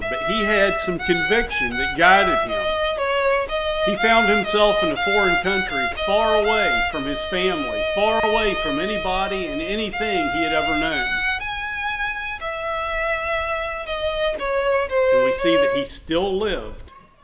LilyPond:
\new Staff \with { instrumentName = "violin" } { \time 4/4 \tempo 4 = 121 e''2 fis''4 gis''8 fis''8 | e''4 dis''4 cis''4 dis''4 | f''4 dis''4 f''4 fis''8 f''8 | dis''4 f''4 dis''2~ |
dis''1 | f''2 fis''4 gis''4~ | gis''4 e''2. | dis''4 cis''4 c''4 cis''4 | }